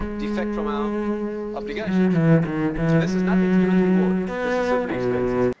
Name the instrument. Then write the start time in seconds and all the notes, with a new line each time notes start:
cello
0.00 G#3
1.86 F#3
2.13 E3
2.45 D#3
2.77 E3
3.06 F#3
4.27 B3
4.91 B2